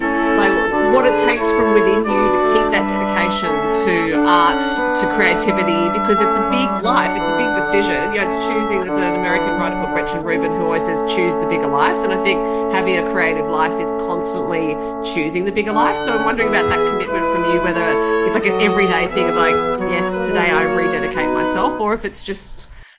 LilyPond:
<<
  \new Staff \with { instrumentName = "oboe" } { \time 4/4 \tempo 4 = 88 a'4. b'8 cis''4 d''4 | e''2 fis''2 | e''2 fis''2 | e''4 fis''2 e''4~ |
e''1~ | e''2. fis''4 | e''4 b'4 cis''4 dis''4 | e''4 cis''8 b'8 cis''4 b'4 | }
  \new Staff \with { instrumentName = "viola" } { \time 4/4 e'4 fis'8 gis'8 a'4 fis'4 | b'4 a'2 b'4~ | b'4 a'2.~ | a'1~ |
a'1~ | a'1 | gis'4 b'4 a'2 | gis'4 fis'2. | }
  \new Staff \with { instrumentName = "saxophone" } { \time 4/4 cis'4 d'4 e'4 d'4~ | d'4 cis'4 d'2~ | d'4 cis'4 d'2 | cis'4 d'2 cis'4~ |
cis'1~ | cis'2. d'8 cis'8 | b4 e'2 fis'4 | b4. ais16 gis16 ais4 dis'4 | }
  \new Staff \with { instrumentName = "bassoon" } { \time 4/4 a4 d4 a4 b8 a8 | g4 a4 d'8 cis'8 b8 a8 | g4 a8 g8 fis8 e8 d4 | a4 d8 e8 fis8 d8 a4~ |
a1~ | a2. d4 | e4 gis4 a4 fis4 | e4 fis2 b,4 | }
>>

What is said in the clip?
like what it takes from within you to keep that dedication to art to creativity because it's a big life it's a big decision. You know it's choosing there's an american writer called gretchen rubin who always says choose the bigger life and i think having a creative life is constantly choosing the bigger life. So i'm wondering about that commitment from you whether it's like an everyday thing of like yes today i rededicate myself or if it's just